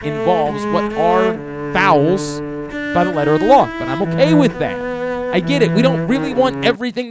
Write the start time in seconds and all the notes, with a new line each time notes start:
0.01 A3
0.47 G#3
0.91 A3
1.35 D3
2.71 D4
3.14 D#4
3.62 E4
4.04 E3
4.53 B3
5.42 E3
6.08 D#3
6.32 C#3